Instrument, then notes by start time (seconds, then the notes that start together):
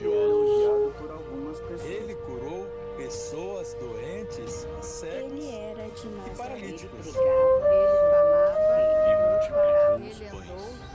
horn
0.00 G#4
0.91 A#4
7.14 C5
7.61 D5
8.53 D#5
9.50 D5